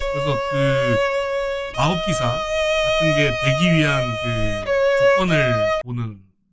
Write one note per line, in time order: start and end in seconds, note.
0.00 1.74 C#5
1.74 4.65 D#5
4.66 5.24 C#5
5.28 5.81 D#5